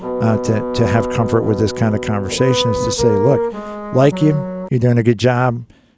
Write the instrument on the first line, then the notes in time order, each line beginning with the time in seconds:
bassoon
0.00 B2
2.36 B3
2.96 A#3
3.51 G#3
4.10 F#3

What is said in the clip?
uh, to, to have comfort with this kind of conversation is to say, look, like you, you're doing a good job.